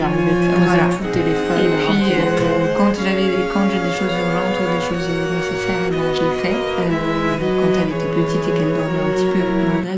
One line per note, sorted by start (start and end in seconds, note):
0.00 0.98 F3
0.00 0.98 F4
0.00 1.02 C#5
0.00 1.01 G#5
0.98 1.96 C4
0.98 1.97 D#4
0.98 1.98 G#4
0.98 2.97 F#5
1.97 2.95 G#3
1.97 4.95 G#4
1.97 2.95 C5
2.95 3.93 C#4
2.95 5.90 C#5
2.95 4.92 F5
3.96 4.94 B3
4.92 5.93 A#3
4.92 6.89 F#4
4.92 5.90 F#5
5.90 6.38 B3
5.90 8.85 B4
5.90 6.88 D#5
6.38 6.87 A#3
6.89 7.39 G#3
6.89 7.38 E4
6.89 7.39 E5
7.38 7.89 F#3
7.38 7.87 F#4
7.38 7.89 D#5
7.89 8.87 E3
7.89 8.87 G#4
7.89 9.84 C#5
8.85 9.84 F#3
8.85 9.36 F#4
8.85 9.83 A#4
9.37 9.84 E4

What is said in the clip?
arrivais, tu posais Voilà. tout, téléphone, Et puis, euh, quand j'avais quand j'ai des choses urgentes ou des choses nécessaires, et ben, je les fais. Euh, quand elle était petite et qu'elle dormait un petit peu, malgré